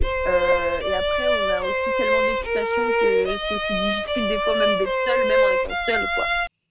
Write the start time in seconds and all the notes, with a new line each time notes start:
0.02 C5
0.81 D5
1.62 C5
2.44 A#4
3.25 D#5
4.07 D5
4.84 C5
5.69 F5